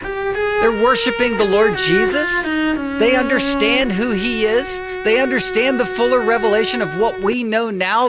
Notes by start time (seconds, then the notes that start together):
0.03 G4
0.35 G#4
0.70 A#4
1.42 G#4
1.74 F#4
2.11 F4
2.44 D#4
2.76 C#4
3.83 F#4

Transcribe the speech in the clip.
They're worshiping the Lord Jesus. They understand who He is. They understand the fuller revelation of what we know now.